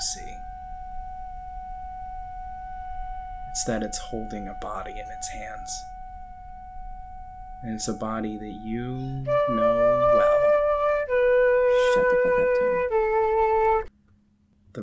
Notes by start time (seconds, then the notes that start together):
0.00 F#5
9.26 D5
11.07 B4
12.89 A4